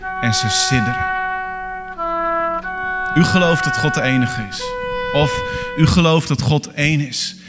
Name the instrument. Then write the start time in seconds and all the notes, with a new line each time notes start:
oboe
0.00 F#4
1.96 E4
2.62 F#4
4.59 B4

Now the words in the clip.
en ze sidderen. U gelooft dat God de enige is. Of u gelooft dat God één is.